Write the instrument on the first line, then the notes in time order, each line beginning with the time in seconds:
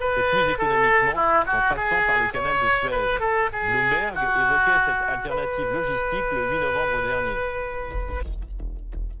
oboe
0.00 B4
0.58 A4
1.15 E4
1.46 F#4
1.76 G#4
2.33 C#5
2.90 B4
3.20 A4
3.52 G#4
4.14 F#4
5.29 B4